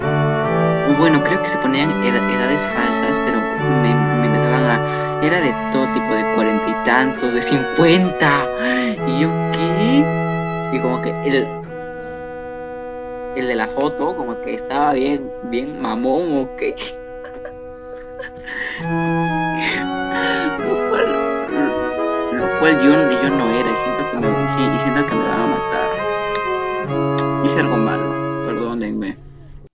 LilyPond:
<<
  \new Staff \with { instrumentName = "violin" } { \time 4/4 \tempo 4 = 67 d''2 e''2 | d''2 e''2 | fis''4 dis''4 e''2~ | e''4 fis''2.~ |
fis''1~ | fis''4 gis''4 fis''4 e''4 | dis''4 cis''4 dis''4 e''4 | dis''2 cis''2 | }
  \new Staff \with { instrumentName = "trumpet" } { \time 4/4 fis'8 g'8 a'4 b'4 a'4~ | a'2 cis''2~ | cis''4 b'2.~ | b'1~ |
b'1~ | b'2~ b'8 ais'8 gis'4 | fis'8 gis'8 ais'4 c''4 cis''4~ | cis''4 c''4 gis'2 | }
  \new Staff \with { instrumentName = "saxophone" } { \time 4/4 a4 d'2 cis'4 | fis'2 a'2 | fis'2 gis'2~ | gis'4 dis'2.~ |
dis'1~ | dis'4 e'8 dis'8 cis'4 b8 cis'8 | dis'8 e'8 fis'2 gis'4 | a'4 gis'8 fis'8 e'2 | }
  \new Staff \with { instrumentName = "double bass" } { \time 4/4 d8 e8 fis4 g4 a4 | d2 a2 | ais4 b4 e2~ | e4 b2.~ |
b1~ | b4 e4 fis4 gis8 ais8 | b4 fis4 dis4 cis4 | fis4 gis4 cis2 | }
>>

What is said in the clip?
bueno, creo que se ponían eda- edades falsas, pero me, me empezaban a, era de todo tipo, de cuarenta y tantos, de cincuenta, y yo, ¿qué? Y como que el, el de la foto, como que estaba bien, bien mamón, ¿o qué? Lo cual. Lo cual yo, yo no era, y siento que me, y si- y siento que me van a matar. Hice algo malo, perdónenme.